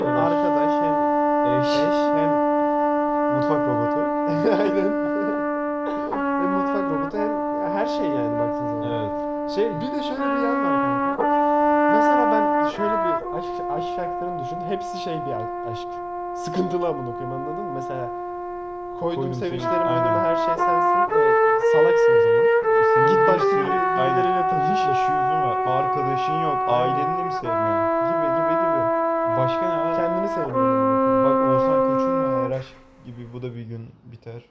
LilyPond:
\new Staff \with { instrumentName = "trombone" } { \time 4/4 \tempo 4 = 59 d'1~ | d'2 cis'4 d'4~ | d'2 cis'4 d'4~ | d'8 e'8 f'2.~ |
f'2.~ f'16 e'8.~ | e'16 f'8 a'8 ais'4 a'8. g'16 fis'8.~ | fis'2. e'4~ | e'2 c'2 | }